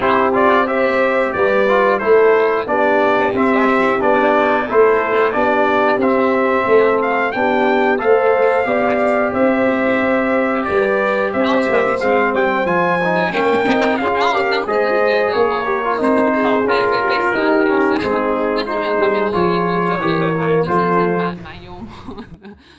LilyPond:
<<
  \new Staff \with { instrumentName = "trumpet" } { \time 4/4 \tempo 4 = 90 c''8 d''8 e''4 d''4 c''4 | d''4 e''4 d''4 c''4 | d''4 e''4. f''8 g''4 | f''2 e''2 |
d''4 e''4 f''8 g''8 gis''4 | g''4 f''4 dis''4 cis''4 | c''4 ais'2 gis'4 | c''4 cis''2 c''4 | }
  \new Staff \with { instrumentName = "horn" } { \time 4/4 g'4 c''4 b'4 a'4 | g'2. a'4 | g'2 a'4 g'4 | c''4 d''4 c''2 |
b'4 c''2. | ais'4 gis'8 ais'8 c''4 ais'4~ | ais'8 gis'4 g'16 f'16 g'4 dis'4 | gis'2 ais'4 a'4 | }
  \new Staff \with { instrumentName = "trombone" } { \time 4/4 e'8 f'8 g'4. f'8 e'4 | d'4 c'4 d'4 e'4 | d'4 c'2 d'4 | a'4 g'2.~ |
g'2 c'4 f'8 dis'8 | cis'8 dis'8 f'8 g'8 gis'4. g'16 f'16 | dis'4 f'4 dis'8 cis'8 c'4 | dis'4 f'4 g'8 ais8 f'4 | }
  \new Staff \with { instrumentName = "tuba" } { \time 4/4 c'2 g4 a4 | b4 c'4 b4 a4 | b4 c'4 a4 b4 | a4 b4 c'2 |
g4 c'8 ais8 gis8 g8 f4 | ais8 c'8 cis'4 gis4 ais4 | c'4 cis'4 dis'4 gis4~ | gis8 g8 f4 e4 f4 | }
>>